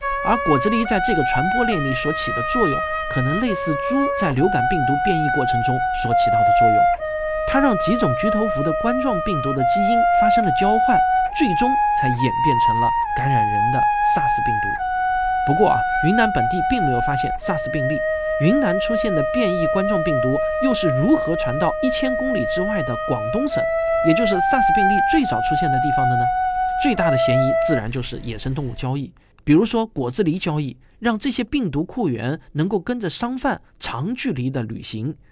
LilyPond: \new Staff \with { instrumentName = "flute" } { \time 4/4 \tempo 4 = 69 cis''4 fis''4 dis''2 | cis''4 fis''2 f''4 | dis''2. f''4 | fis''4 gis''4 ais''4 gis''4~ |
gis''4 fis''2. | dis''1~ | dis''2. e''4 | g''4 fis''2 e''4 | }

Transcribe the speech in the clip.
而果子狸在这个传播链里所起的作用，可能类似猪在流感病毒变异过程中所起到的作用，它让几种菊头蝠的冠状病毒的基因发生了交换，最终才演变成了感染人的 SARS 病毒。不过啊，云南本地并没有发现 SARS 病例。云南出现的变异冠状病毒又是如何传到一千公里之外的广东省，也就是 SARS 病例最早出现的地方的呢？最大的嫌疑自然就是野生动物交易，比如说果子狸交易，让这些病毒库源能够跟着商贩长距离的旅行，